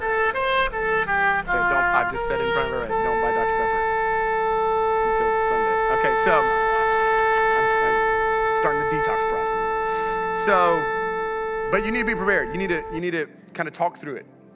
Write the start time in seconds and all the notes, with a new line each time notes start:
0.00 A4
0.33 C5
0.72 A4
1.06 G4
1.47 F4
2.13 A#4
2.88 A4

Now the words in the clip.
babe, don't, I've just said it in front of her, don't buy Dr. Pepper until Sunday. Okay, so I'm, I'm starting the detox process. So, but you need to be prepared. You need to, you need to kind of talk through it.